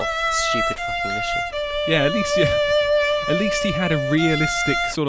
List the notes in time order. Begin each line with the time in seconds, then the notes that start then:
0.00 E5
0.77 F5
1.52 D5
4.16 F5